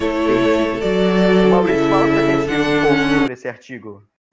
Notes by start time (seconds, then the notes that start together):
0.00 A3 E4 A4 C#5
0.80 F#3 F#4 D5
1.62 C#3 E4 E5
2.46 D3 D4 F#5
2.87 C#4